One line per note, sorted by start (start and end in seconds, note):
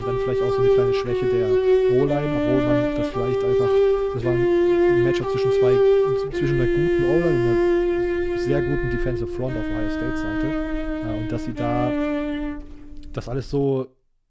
0.00 1.05 G4
1.06 2.06 F#4
2.06 3.11 D4
3.12 4.18 G4
4.22 5.22 F4
5.22 6.27 G4
6.32 9.46 F4
9.46 11.55 D#4
11.55 12.60 D4